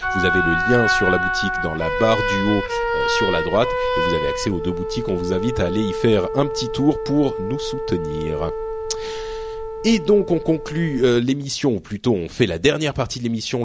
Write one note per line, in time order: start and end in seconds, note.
0.01 1.79 F#4
1.79 2.68 B4
2.68 3.58 A#4
3.61 4.49 B4
4.49 11.17 A4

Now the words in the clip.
Vous avez le lien sur la boutique dans la barre du haut sur la droite et vous avez accès aux deux boutiques. On vous invite à aller y faire un petit tour pour nous soutenir. Et donc on conclut euh, l'émission, ou plutôt on fait la dernière partie de l'émission,